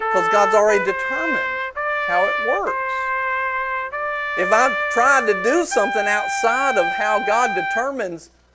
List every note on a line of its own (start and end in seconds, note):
0.00 0.64 A4
0.68 0.85 B4
0.85 1.73 C5
1.75 2.63 D5
2.65 3.91 C5
3.91 5.67 D5
5.70 7.86 G5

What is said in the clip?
Because God's already determined how it works. If I try to do something outside of how God determines